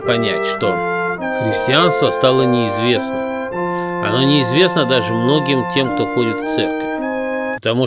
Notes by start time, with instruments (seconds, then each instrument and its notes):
0.00 tuba G3, trombone G4, horn A#4, trumpet E5
0.59 tuba F3, trombone F4, horn A4, trumpet F5
1.16 tuba C4, trombone D#4, horn C5, trumpet G5
1.48 tuba A#3
1.76 tuba A3, trombone F4, trumpet F5
2.05 trumpet G5
2.34 tuba A#3, horn D5
2.92 tuba C4, trombone E4, horn C5
3.51 tuba F3, trombone F4, trumpet A5
5.84 tuba D4, horn A#4, trumpet F5
6.41 tuba D#4, trombone D#4, trumpet G5
6.97 tuba C4, horn C5, trumpet G#5